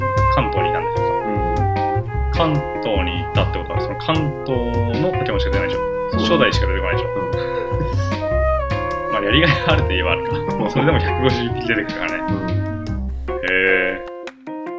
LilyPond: \new Staff \with { instrumentName = "flute" } { \time 4/4 \tempo 4 = 147 c''4 gis'4 ais'4 gis'4 | g'4 gis'2.~ | gis'2. ais'4 | fis'4 b'2 cis''4 |
b'2.~ b'8 cis''8 | dis''4 cis''2~ cis''8 b'8 | ais'2 gis'2 | fis'8 e'8 dis'2. | }